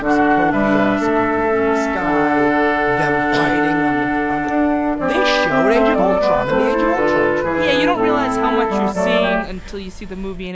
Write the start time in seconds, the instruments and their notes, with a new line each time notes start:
0.00 bassoon D3, clarinet D4, oboe F#4, flute F#5
0.51 bassoon G3, oboe B4, flute E5
0.99 bassoon A3, oboe A4
1.50 clarinet C#4
1.98 bassoon D3, clarinet D4, flute F#5
4.48 bassoon D4
4.97 bassoon C4, oboe G4, flute D5
5.12 bassoon B3
5.49 bassoon C4, clarinet C4, flute E5
5.71 bassoon A3, oboe C5
5.93 bassoon F#3, oboe A4, flute D5
6.19 bassoon G#3, clarinet B3, oboe B4
6.47 bassoon A3, clarinet C4, flute C5
6.70 clarinet E4, oboe A4
6.95 bassoon D3, clarinet F4, flute B4
7.43 bassoon E3, clarinet E4, oboe G#4
7.70 clarinet D4
7.92 bassoon A2, clarinet C4, oboe E4, flute A4
8.43 bassoon A3
8.69 bassoon G3, clarinet B3
8.93 bassoon F#3, clarinet A3, oboe A4, flute D5
9.22 oboe G4